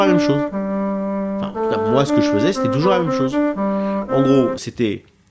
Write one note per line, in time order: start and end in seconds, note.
0.00 0.51 D4
0.51 1.53 G3
1.53 2.04 A3
2.06 2.54 D4
2.54 2.79 C4
2.80 3.04 B3
3.04 3.30 C4
3.31 3.55 D4
3.55 4.06 G3
4.06 4.57 C4